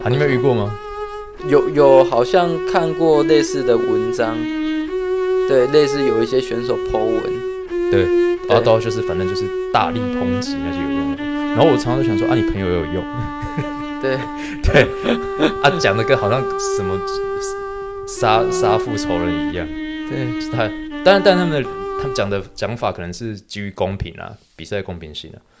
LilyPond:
\new Staff \with { instrumentName = "viola" } { \time 4/4 \tempo 4 = 86 fis'4 gis'4 fis'8 f'8 fis'4~ | fis'8 e'8 fis'4 dis'4 fis'4 | gis'4 fis'2 f'4 | fis'2 b4 cis'4 |
d'4 e'4 d'2~ | d'4 g'2.~ | g'2 fis'4 d'4 | dis'2 d'4 g'4 | }